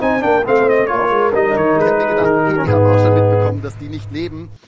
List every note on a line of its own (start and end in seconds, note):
0.00 0.23 C4
0.00 0.20 D#4
0.00 0.22 C5
0.00 0.22 G#5
0.20 0.46 A#3
0.20 0.42 D4
0.20 0.45 A#4
0.20 0.44 G5
0.44 0.90 A3
0.44 0.88 C4
0.44 0.89 C5
0.44 0.69 F5
0.69 0.86 D#5
0.86 1.10 A#3
0.86 1.32 F4
0.86 2.00 A#4
0.86 1.30 C#5
1.10 1.32 G#3
1.34 1.55 G3
1.34 2.56 D#4
1.34 1.56 D#5
1.55 1.75 D#3
1.55 1.79 C#5
1.75 2.19 G#3
1.75 2.24 B4
2.00 2.42 G#4
2.21 2.65 D#3
2.21 2.66 A#4
2.42 2.65 G4
2.56 2.66 C#4
2.66 3.55 G#2
2.66 3.55 B3
2.66 3.57 D#4
2.66 3.55 G#4